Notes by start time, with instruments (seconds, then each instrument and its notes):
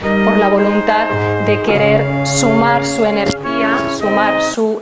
0.00 double bass G3, horn D#4 A#4, trumpet D#5
0.56 double bass G#3, horn G#4, trumpet C5
1.11 double bass G#2
1.70 double bass C#3, horn C#4, trumpet F5
3.42 double bass C#4, horn E4, trumpet C#5
3.99 double bass C4, horn D#4, trumpet D#5